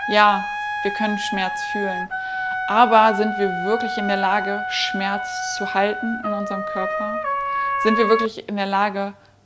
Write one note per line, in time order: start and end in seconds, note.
0.00 2.07 G#5
2.09 6.23 F#5
6.23 7.24 D#5
7.24 8.26 C#5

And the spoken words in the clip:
Ja, wir können Schmerz fühlen. Aber sind wir wirklich in der Lage, Schmerz zu halten in unserem Körper? Sind wir wirklich in der Lage,